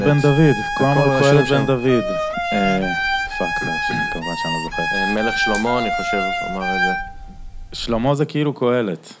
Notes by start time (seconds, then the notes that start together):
0.00 G#5
1.88 D#5
2.33 F5
2.81 G5
3.30 G#5
4.21 A#5
4.71 G#5
5.17 G5
5.65 F5
6.59 G5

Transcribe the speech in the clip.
בן דוד, קהלת. בן דוד. אה, fuck, כמובן שאני לא זוכר. אה, מלך שלמה, אני חושב, אמר את זה. שלמה זה כאילו קהלת.